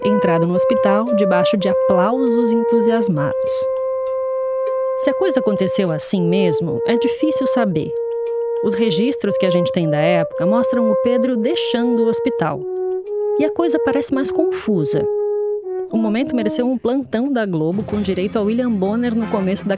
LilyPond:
\new Staff \with { instrumentName = "horn" } { \time 4/4 \tempo 4 = 115 b'4 c''4 d''4 c''4 | ais'2 c''2~ | c''2.~ c''8. a'16~ | a'8. ais'4 c''4 ais'4~ ais'16~ |
ais'4.~ ais'16 c''4 d''4 c''16~ | c''4.~ c''16 ais'2~ ais'16 | fis'4 gis'4 ais'4 fis'4 | gis'2 fis'8 e'8 dis'4 | }